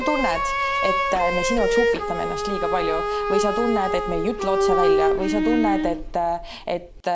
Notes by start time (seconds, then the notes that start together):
0.00 C5
0.34 C#5
1.19 C5
1.57 A#4
1.98 G#4
4.39 G4
5.19 D#4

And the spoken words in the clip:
tunned, et äh, me sinu jaoks upitame ennast liiga palju või sa tunned, et me ei ütle otse välja või sa tunned, et, et